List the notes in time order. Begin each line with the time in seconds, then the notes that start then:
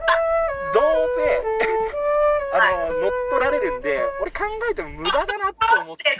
0.00 E5
0.48 C#5
0.93 B4
1.42 A4
1.92 D5
2.38 C#5
2.88 B4
3.81 C#5